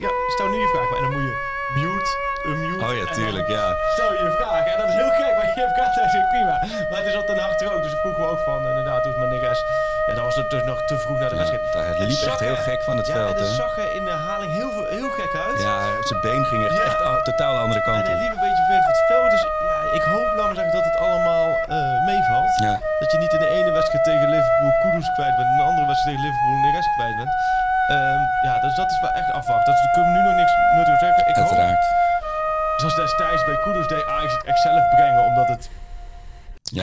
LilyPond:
\new Staff \with { instrumentName = "flute" } { \time 4/4 \tempo 4 = 54 b'4 cis''2 dis''4 | e''4 fis''4 dis''2~ | dis''1~ | dis''4. cis''4 dis''4 e''8~ |
e''8 fis''8 e''8 dis''4 e''4 fis''8~ | fis''8 dis''4 e''4 fis''4 gis''8~ | gis''8 fis''2 f''4.~ | f''4 dis''2 f''4 | }